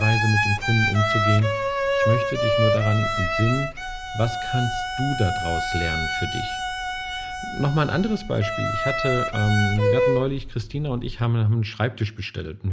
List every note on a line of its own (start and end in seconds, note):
0.00 0.58 G#5
0.61 0.94 G5
0.94 1.41 E5
1.41 2.34 C#5
2.34 2.79 D5
2.79 3.72 E5
3.76 8.40 F#5
8.40 9.31 E5
9.31 9.78 F#5
9.78 10.24 B4